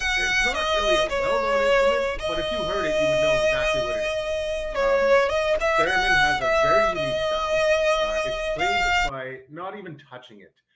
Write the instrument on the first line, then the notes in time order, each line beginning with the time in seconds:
violin
0.00 F#5
0.54 D#5
1.09 C#5
2.19 D#5
4.75 C#5
5.29 D#5
5.60 E5
5.86 F#5
6.41 E5
6.94 D#5
8.58 F5